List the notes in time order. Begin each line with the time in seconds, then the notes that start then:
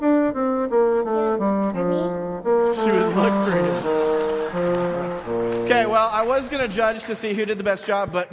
0.00 D4
0.33 C4
0.70 A#3
1.04 A3
1.38 G3
1.73 F3
2.43 A#3
2.75 A3
3.14 G3
3.48 F3
3.81 D#3
4.52 F3
5.24 A#2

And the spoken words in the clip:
She would look for me. She would look for you. Uh-huh. Okay, well, I was going to judge to see who did the best job, but